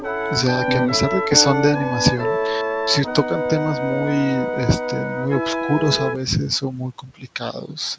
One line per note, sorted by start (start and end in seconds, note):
0.00 0.43 C#4
0.00 0.45 E4
0.00 0.44 A4
0.00 0.46 F#5
0.45 0.86 B3
0.45 0.88 D4
0.45 0.88 B4
0.45 0.87 G5
0.86 1.29 C#4
0.86 1.29 E4
0.86 1.74 A4
0.86 1.31 E5
1.29 2.16 D4
1.29 1.73 D4
1.29 1.74 F#5
1.73 2.16 B3
1.73 2.16 B4
1.73 2.17 G#5
2.16 3.03 A3
2.16 3.02 E4
2.16 3.03 C#5
2.16 3.05 A5
3.02 5.30 B3
3.02 5.29 D#4
3.02 6.16 B4
3.02 5.30 F#5
5.30 6.16 E4
5.30 5.74 E4
5.30 6.16 G#5
5.74 5.96 G#3
5.96 6.16 A3